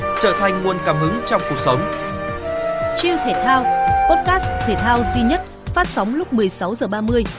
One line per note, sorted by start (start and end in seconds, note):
0.00 0.61 D5
0.62 1.19 C#5
1.19 2.40 D5
2.41 3.02 E5
3.04 3.62 F#5
3.62 4.22 G5
4.22 5.43 F#5